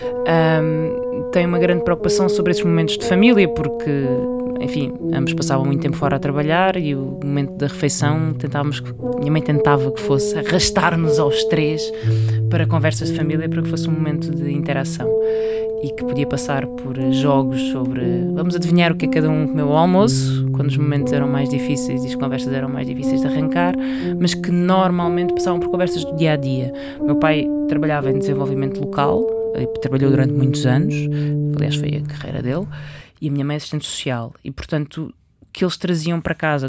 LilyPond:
\new Staff \with { instrumentName = "tuba" } { \time 4/4 \tempo 4 = 60 b4. ais8 gis4 ais4 | b4 e4 fis2 | b,4 b8 a8 gis4 a4 | a,4 e2 a4 |
b4 c'4 f4 c'4 | c4 b2 c'4 | f4 f'4 cis'4 d'4 | g4 a4 d2 | }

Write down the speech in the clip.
ahm, tem uma grande preocupação sobre esses momentos de família, porque, enfim, ambos passavam muito tempo fora a trabalhar e o momento da refeição tentávamos. Minha mãe tentava que fosse arrastar-nos aos três para conversas de família, para que fosse um momento de interação e que podia passar por jogos sobre vamos adivinhar o que é cada um comeu ao almoço, quando os momentos eram mais difíceis e as conversas eram mais difíceis de arrancar, mas que normalmente passavam por conversas do dia a dia. Meu pai trabalhava em desenvolvimento local, e trabalhou durante muitos anos, aliás, foi a carreira dele, e a minha mãe é assistente social, e portanto o que eles traziam para casa